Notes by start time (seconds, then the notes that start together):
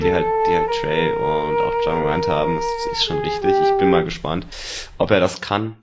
0.00 A4
0.67 A#4
3.06 G#4
3.41 G4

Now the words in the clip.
die halt, die halt Trey und auch John Morant haben. Das ist schon richtig. Ich bin mal gespannt, ob er das kann.